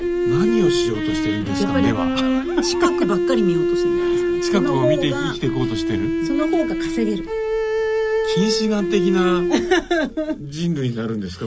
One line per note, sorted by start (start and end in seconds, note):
0.00 0.94 F4
0.94 1.43 D#4
1.46 1.94 C#4
1.94 2.43 C4
2.43 5.41 F4
5.44 7.27 E4
7.27 8.76 A4
8.79 9.78 F4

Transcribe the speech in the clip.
何をしようとしてるんですか？目は。近くばっかり見ようとしてるんじゃないですか。近くを見て生きていこうとしてる？その方が稼げる近視眼的な人類になるんですか？